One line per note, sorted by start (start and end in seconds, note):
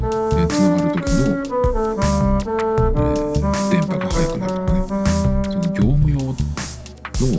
0.00 0.48 A3
0.48 0.97 D4
0.99 1.47 C#4
1.48 1.72 B3
1.72 1.95 A3
1.95 2.43 G3
2.44 2.92 A3
2.92 3.40 D3
3.40 3.87 G3
3.87 4.11 F#3
4.11 4.35 E3
4.39 4.87 F#3
4.87 5.84 G3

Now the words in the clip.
つながる時の、え、電波が速くなるとかねその業務用の